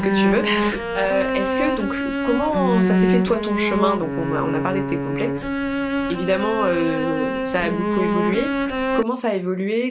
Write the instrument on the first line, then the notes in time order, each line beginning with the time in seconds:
cello
0.00 G3
0.36 G#3
0.74 A#3
1.08 C4
1.80 C#4
2.54 F#3
3.29 G#3
4.00 C#3
5.42 C#4
6.13 C4
7.61 G#3
8.33 C#4
8.69 C4